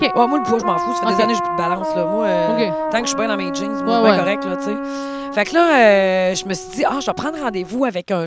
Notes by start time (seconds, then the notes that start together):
0.00 F#4
0.61 F4
1.78 D#4
3.01 C#4
5.40 F#4